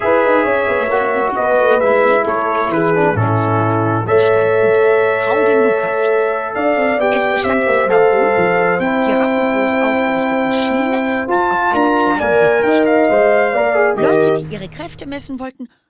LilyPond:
<<
  \new Staff \with { instrumentName = "trumpet" } { \time 4/4 \tempo 4 = 133 e''2. dis''4 | e''4 cis''4 b'4 a'4~ | a'4 e''2.~ | e''2~ e''8 f''4 g''8~ |
g''8 e''4 f''2 g''8~ | g''1~ | g''4 a''4 ais''4 gis''4 | g''8 f''2~ f''8 dis''4 | }
  \new Staff \with { instrumentName = "horn" } { \time 4/4 b'4 cis''2 b'4~ | b'4 a'4 gis'4 e'4~ | e'4 cis''2.~ | cis''2~ cis''8 d''4.~ |
d''8 c''2.~ c''8~ | c''1~ | c''2 ais'4 d''4 | dis''2 d''4 ais'4 | }
  \new Staff \with { instrumentName = "trombone" } { \time 4/4 gis'2 fis'2 | e'2~ e'8 d'8 cis'4~ | cis'4 a'2.~ | a'2.~ a'8 g'8~ |
g'4. a'2 e'8~ | e'1~ | e'4 f'2 ais'4~ | ais'4 c''4 ais'8 gis'8 g'4 | }
  \new Staff \with { instrumentName = "tuba" } { \time 4/4 e'8 dis'8 cis'8 b8 ais4 b8 a8 | gis4 a4 e4 a,4~ | a,4 a2.~ | a2~ a8 d'8 c'8 b8~ |
b8 c'8 ais8 a8 g8 f4 c'8~ | c'1~ | c'4 f'4 d'4 ais4 | dis'4 gis4 ais4 dis4 | }
>>